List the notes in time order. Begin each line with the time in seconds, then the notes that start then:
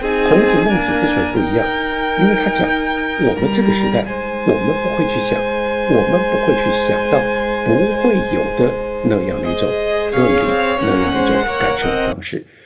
0.00 C4 D#4 G#4 G#5
0.66 A#3 D4 A#4
1.36 D#4 G5
3.35 G3 A#5
4.05 G#3 C5 G#5
9.43 G#4 D#5
10.11 C#4 C#5 F5
10.45 C4
10.77 A#3 C#4 F#5
11.12 G#3 C5
11.42 A#3 A#4 C#5
11.81 C4 D#5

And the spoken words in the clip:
孔子、孟子之所以不一样，因为他讲我们这个时代，我们不会去想，我们不会去想到不会有的那样的一种论理，那样的一种感受的方式。